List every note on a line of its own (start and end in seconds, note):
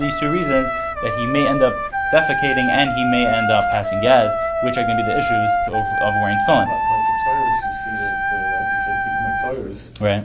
0.00 0.95 E5
0.95 1.90 D5
1.91 2.85 G5
2.85 3.80 F5
3.82 4.74 E5
4.74 5.69 F5
5.71 6.65 G5
6.65 7.60 A5
7.61 9.51 G5